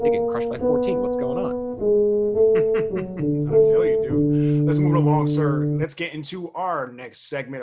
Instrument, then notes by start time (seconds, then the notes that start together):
tuba
0.00 A#3
0.61 B3
1.79 G#3
2.34 A3
2.90 F#3
3.19 D3
3.50 A3
4.09 D3